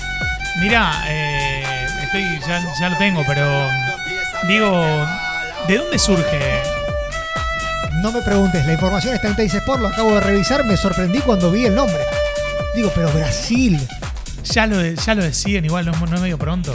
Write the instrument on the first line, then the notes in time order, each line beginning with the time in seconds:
violin
0.00 F#5
0.38 G5
0.84 A5
1.60 G5
2.40 A5
3.17 G5
3.97 F#5
4.33 E5
4.73 F#5
5.55 D5
7.11 E5
7.90 F#5
9.48 E5
11.07 D5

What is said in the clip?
Mira, eh, estoy, ya, ya lo tengo, pero digo, ¿de dónde surge? No me preguntes, la información está en Teis Sport, lo acabo de revisar, me sorprendí cuando vi el nombre. Digo, pero Brasil, Ya lo, ya lo deciden, igual no, es- no es medio pronto.